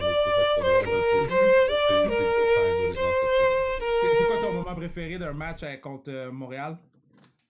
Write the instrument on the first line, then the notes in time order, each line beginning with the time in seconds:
violin
0.00 D5
0.62 C5
0.85 A#4
1.29 C5
1.68 D5
2.08 A#4
2.95 C5
3.79 A#4